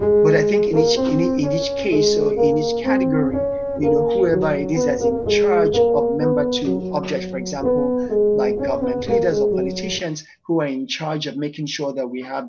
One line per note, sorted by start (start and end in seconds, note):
0.00 0.70 G#3
0.73 0.96 A#3
0.96 1.42 C4
1.42 1.90 C#4
1.90 2.36 G#3
2.36 2.84 A#3
2.84 3.32 C4
3.32 3.80 C#4
3.83 4.30 A#3
4.32 4.74 F#3
4.74 4.98 B3
5.00 5.24 A#3
5.25 5.73 G#3
5.73 6.19 A#3
6.19 6.64 B3
6.64 7.60 F#3
7.63 8.09 B3
8.09 8.56 G#3
8.59 8.81 C#4
8.81 9.05 B3
9.08 9.31 A#3
9.31 9.50 G#3
9.50 9.98 F#3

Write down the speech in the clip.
but I think in each, in, in each case or in each category, you know, whoever it is that's in charge of member to object, for example, like government leaders or politicians who are in charge of making sure that we have